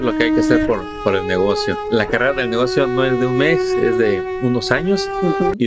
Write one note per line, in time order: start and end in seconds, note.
0.00 0.69 D#4
0.71 2.08 G#4
2.11 4.84 F#4
4.84 5.53 G4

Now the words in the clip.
lo que hay que hacer por, por el negocio. La carrera del negocio no es de un mes, es de unos años. Y